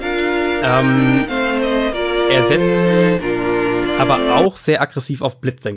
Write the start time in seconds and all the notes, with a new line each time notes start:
0.00 D4 F4 A#4 F5
0.61 D#4 G5
0.95 D4
1.27 A3 C4 C5 F5
1.62 D#5
1.92 A#3 F4 A#4 D5
2.54 F3 A4 C5
2.86 D#4
3.19 A#2 D4 F4 A#4
3.85 A#3 D5
4.13 A3 C4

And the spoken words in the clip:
Ähm, er setzt aber auch sehr aggressiv auf Blitzing.